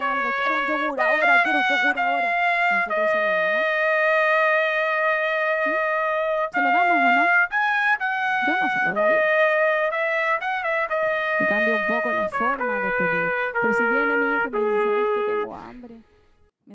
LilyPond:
\new Staff \with { instrumentName = "trumpet" } { \time 4/4 \tempo 4 = 124 cis''2 dis''8 f''8 fis''4 | f''2 dis''2~ | dis''1~ | dis''4. f''2 gis''8~ |
gis''8 fis''2 dis''4.~ | dis''8 e''4 fis''8 e''8 dis''4.~ | dis''4. cis''8 b'2 | ais'2 gis'2 | }